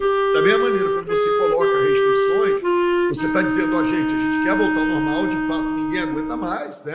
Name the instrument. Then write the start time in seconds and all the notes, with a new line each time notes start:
clarinet
0.00 G4
1.06 G#4
1.57 G4
2.61 F4
3.14 D#4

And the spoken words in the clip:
Da mesma maneira, quando você coloca restrições, você está dizendo, ó, oh, gente, a gente quer voltar ao normal, de fato ninguém aguenta mais, né?